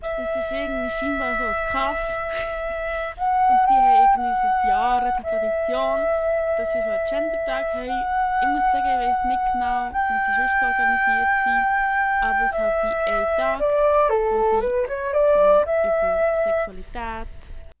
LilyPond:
\new Staff \with { instrumentName = "flute" } { \time 4/4 \tempo 4 = 115 e''1~ | e''2 fis''4 g''4 | fis''2 e''2~ | e''2. fis''4~ |
fis''2. g''4~ | g''1 | e''2 d''4 a'4 | b'8 cis''8 d''4 e''2 | }